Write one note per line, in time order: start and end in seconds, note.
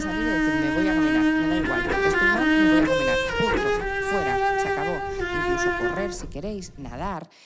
0.00 1.64 D#4
1.66 1.89 F4
1.92 2.14 G4
2.14 2.37 F4
2.37 2.84 D#4
2.86 3.29 C5
3.29 3.53 A#4
3.57 3.80 G#4
3.80 5.20 G4
5.20 6.13 F4